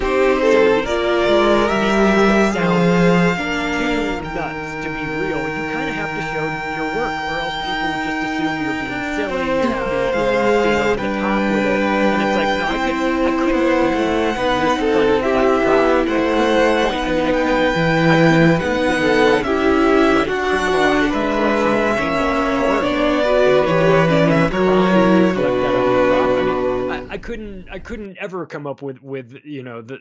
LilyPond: <<
  \new Staff \with { instrumentName = "violin" } { \time 4/4 \tempo 4 = 71 c''4 d''4 e''4 f''4~ | f''4 g''2.~ | g''1 | f''4 g''2. |
fis''2 e''4 fis''4~ | fis''8 g''4. fis''4 e''4 | fis''4 e''2 d''4 | cis''8 d''16 e''16 cis''4 b'2 | }
  \new Staff \with { instrumentName = "violin" } { \time 4/4 g'8 a'8 ais'2 c''4 | ais'1~ | ais'2. c''4~ | c''4 b'2 c''4~ |
c''4 b'8 a'8 g'4 c''4 | b'2~ b'8 a'8 g'4 | fis'4 b'4 cis''4. b'8~ | b'4 ais'4 fis'2 | }
  \new Staff \with { instrumentName = "viola" } { \time 4/4 dis'4 f'4 g'4 gis'4 | d'4 dis'2.~ | dis'1 | gis'4 d'2 e'4~ |
e'4 dis'4 e'2 | dis'4 e'4 dis'4 e'4 | d'2 cis'4 d'8 fis'8 | g'8 cis'8 fis'8 e'8 d'2 | }
  \new Staff \with { instrumentName = "cello" } { \time 4/4 c'4 ais8 gis8 g4 f4 | ais4 dis2.~ | dis4 dis'4. d'8 c'8 ais8 | gis4 g2 c'4 |
b8 a8 b8 c'4 b8 a4 | b4 e4 b4 cis'4 | d'4 gis4 ais4 b4 | e4 fis4 b,2 | }
>>